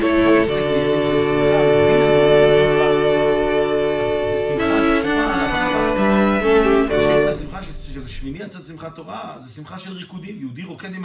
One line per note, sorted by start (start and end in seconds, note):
0.00 0.47 A3
0.00 0.47 E4
0.00 5.50 A4
0.00 0.46 C#5
0.47 4.59 D3
0.47 4.56 F#4
0.47 4.58 D5
4.56 5.05 C#4
4.56 5.02 E4
4.56 5.03 E5
5.03 6.41 D4
5.03 5.28 D4
5.03 5.94 F#5
5.28 5.49 C#4
5.49 5.72 B3
5.49 6.42 B4
5.72 5.95 A3
5.97 6.39 G3
5.97 6.89 E5
6.39 6.85 A3
6.39 6.87 C#4
6.39 6.64 A4
6.64 6.87 G4
6.87 7.37 D3
6.87 7.33 A3
6.87 7.37 F#4
6.87 7.35 D5